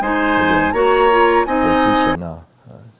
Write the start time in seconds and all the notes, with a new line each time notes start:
0.00 G#3 D#4 C5 G#5
0.72 A#3 F#4 C#5 A#5
1.10 F4
1.45 C4 D#4 D#5 G#5